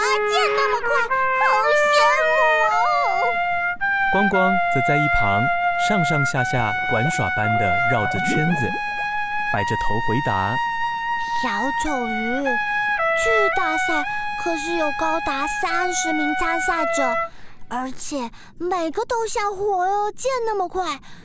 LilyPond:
\new Staff \with { instrumentName = "trumpet" } { \time 4/4 \tempo 4 = 111 gis'4. ais'8 c''4 d''4 | dis''4 f''2 g''4 | f''2.~ f''8. fis''16~ | fis''4.~ fis''16 f''4 fis''4 gis''16~ |
gis''4.~ gis''16 ais''2~ ais''16~ | ais''2 fis''4 gis''4 | e''4 fis''4 gis''2~ | gis''4 fis''2 e''4 | }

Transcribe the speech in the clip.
箭那么快，好羡慕哦！光光则在一旁上上下下玩耍般的绕着圈子，摆着头回答：“小丑鱼，去大赛可是有高达三十名参赛者，而且每个都像火箭那么快，